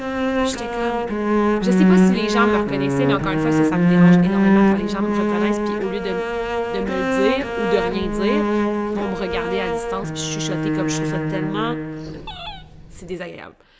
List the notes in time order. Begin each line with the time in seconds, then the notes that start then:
0.00 C4
0.55 A#3
1.09 G#3
1.61 F#3
2.14 G#3
2.67 C#3
3.20 D#3
3.72 F3
4.25 G3
4.76 G#3
5.81 A#3
6.88 C4
7.42 A#3
7.91 G#3
9.01 A#3
10.02 D#3